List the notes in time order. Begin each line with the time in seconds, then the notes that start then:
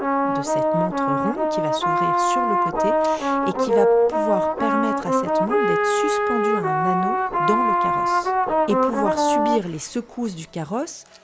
0.00 C#4
0.45 D#4
0.90 C#4
1.36 D#4
1.81 F4
2.75 D#4
3.20 C#4
3.55 C4
3.66 A#3
4.11 D#4
4.58 C#4
5.05 C4
5.25 D#4
5.50 G#4
6.62 F#4
7.33 F4
8.24 F#4
8.48 D#4
8.69 C4
8.93 C#4
9.04 D#4
9.15 D4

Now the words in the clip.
de cette montre ronde qui va s'ouvrir sur le côté et qui va pouvoir permettre à cette montre d'être suspendue à un anneau dans le carrosse et pouvoir subir les secousses du carrosse